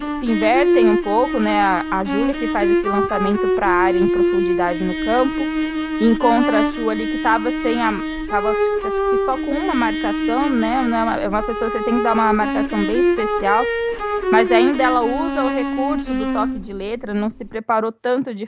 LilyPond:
\new Staff \with { instrumentName = "viola" } { \time 4/4 \tempo 4 = 116 d'8 dis'8 f'4 dis'2 | cis'8 dis'8 f'8 g'8 gis'8 fis'8 f'4~ | f'4 dis'2. | d'4 dis'2. |
gis'4 g'4 dis'2~ | dis'2 gis'2 | cis'8 dis'8 f'8 gis'8 ais'4 gis'8 fis'8 | f'8 dis'8 cis'2 c'4 | }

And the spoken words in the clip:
se invertem um pouco, né? A, a Júlia que faz esse lançamento para a área em profundidade no campo, encontra a Chu ali que estava sem a, estava acho que só com uma marcação, né? É, é uma pessoa que você tem que dar uma marcação bem especial, mas ainda ela usa o recurso do toque de letra, não se preparou tanto de